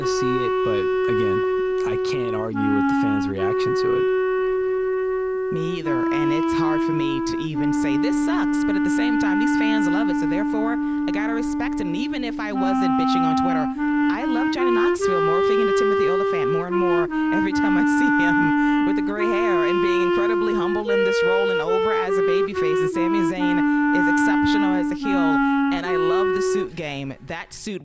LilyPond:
\new Staff \with { instrumentName = "clarinet" } { \time 4/4 \tempo 4 = 72 fis'2. cis'4 | fis'2. e'4~ | e'4 d'2.~ | d'2. c'4~ |
c'8 d'8 dis'8 f'8 g'2 | f'8 dis'8 d'2 f'4~ | f'4 ais'4 a'8 g'8 fis'8 e'8 | d'2 cis'4 fis'4 | }